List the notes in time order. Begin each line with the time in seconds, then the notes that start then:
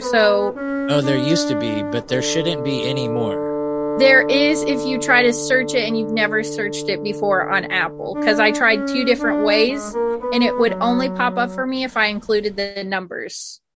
0.00 B3
0.55 C#4
1.01 D4
2.06 D3
8.12 D4
8.65 C#4
9.17 D4
9.67 G#3
9.92 A#3
10.19 B3
10.65 F#3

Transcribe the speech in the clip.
So, oh, there used to be, but there shouldn't be any more. There is if you try to search it and you've never searched it before on Apple, because I tried two different ways and it would only pop up for me if I included the numbers.